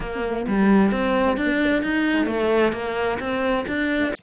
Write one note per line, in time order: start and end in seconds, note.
0.00 0.46 A#3
0.47 0.91 G3
0.91 1.37 C4
1.37 1.82 D4
1.82 2.26 D#4
2.26 2.72 A3
2.72 3.18 A#3
3.19 3.65 C4
3.67 4.13 D4